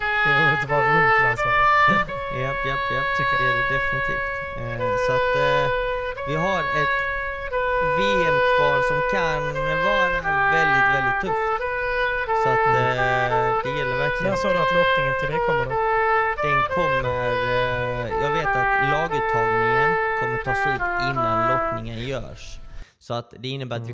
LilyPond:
\new Staff \with { instrumentName = "oboe" } { \time 4/4 \tempo 4 = 88 gis'4 a'4 d''4 cis''4~ | cis''2. b'4~ | b'4 cis''2 b'4~ | b'2 c''4 g'4~ |
g'8 a'8 b'4 a'4 g'8 a'8 | b'4 c''4. ais'8 a'4 | d''8 c''8 b'4. a'8 g'4 | a'2 g'8 f'8 e'4 | }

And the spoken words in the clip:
det är roligt att vara runt landslaget. Japp, japp, japp. Tycker jag. Det är det definitivt. Eh, så att eh, vi har ett VM kvar som kan vara väldigt, väldigt tufft. Så att Mm. eh, det gäller verkligen. När sa du att lottningen till det kommer då? Den kommer... Eh, jag vet att laguttagningen kommer tas ut innan lottningen görs. Så att det innebär att Mm.